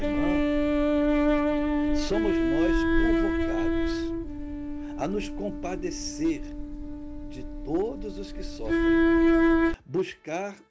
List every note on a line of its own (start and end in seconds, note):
0.00 2.11 D4
2.12 4.22 E4
4.22 8.68 D4
8.68 9.74 E4